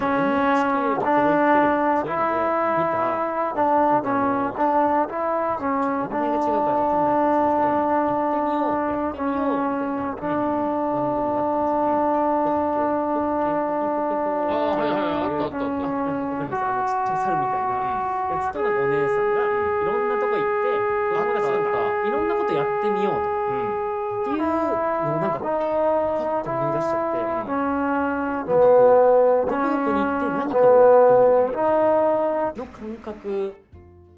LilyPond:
\new Staff \with { instrumentName = "trombone" } { \time 4/4 \tempo 4 = 59 cis'4 d'4 e'4. d'8 | cis'8 d'8 e'8 cis'8 d'2~ | d'4 cis'4 d'2~ | d'2.~ d'16 cis'8.~ |
cis'16 fis'2 gis'4.~ gis'16~ | gis'1 | e'4 dis'4 e'4 cis'4 | b4 cis'4 b4 dis'4 | }